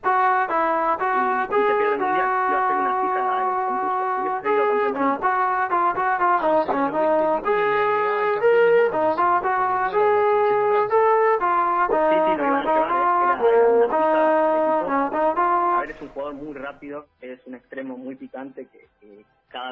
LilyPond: \new Staff \with { instrumentName = "trombone" } { \time 4/4 \tempo 4 = 121 fis'4 e'4 fis'4 gis'4 | fis'1~ | fis'4 gis'4 cis'8 fis'4 f'8 | fis'8 f'8 dis'8 cis'8 dis'4 gis'4~ |
gis'4 ais'4 dis'8 f'8 fis'4 | gis'2 a'4 f'4 | dis'4 cis'8 dis'8 f'4 ais4 | dis'2 cis'8 dis'8 f'4 | }